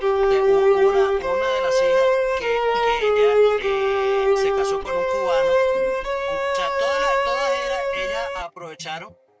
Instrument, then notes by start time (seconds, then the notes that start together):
violin
0.00 G4
1.21 C5
2.41 A#4
3.01 G#4
3.62 G4
4.85 C5
6.04 C#5